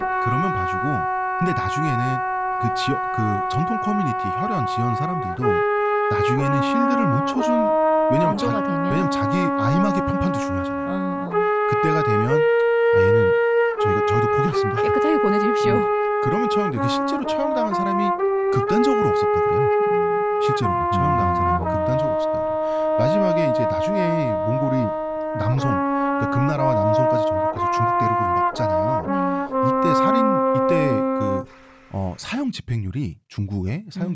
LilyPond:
\new Staff \with { instrumentName = "trombone" } { \time 4/4 \tempo 4 = 61 fis'1~ | fis'4. gis'4 cis'4 dis'8~ | dis'8 cis'2. gis'8~ | gis'8 ais'4. gis'8. g'16 gis'4~ |
gis'4 cis'8 dis'8 f'8 g'8 gis'4~ | gis'4 f'4 dis'2~ | dis'2 cis'4 dis'4 | f'4 dis'8 cis'8 c'2 | }